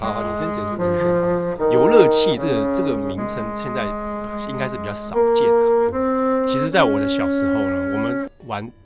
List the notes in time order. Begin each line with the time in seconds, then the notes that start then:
0.02 G#3
0.77 F3
1.58 D#3
2.35 C#3
3.16 G#3
5.13 A#3
5.91 C4
6.70 C#4